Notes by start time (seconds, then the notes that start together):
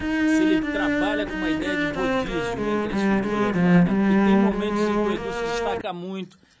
0.00 D#4
0.62 D4
1.29 D#4
1.63 D4
1.94 C4
2.27 A#3
2.57 G#3
2.92 G3
3.23 G#3
3.54 F3
3.87 G3
4.52 G#3
5.16 A#3